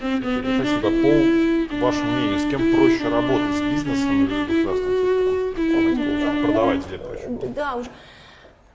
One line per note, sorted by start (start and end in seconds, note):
0.00 0.21 C4
0.22 0.43 B3
0.43 0.63 C4
0.63 0.81 D4
0.81 1.67 E4
1.70 2.56 D4
2.58 2.98 E4
2.98 3.84 D4
3.85 4.28 C#4
4.29 4.48 D4
4.48 4.68 E4
4.68 5.53 F#4
5.56 5.96 E4
5.96 6.60 D4
6.60 6.82 C#4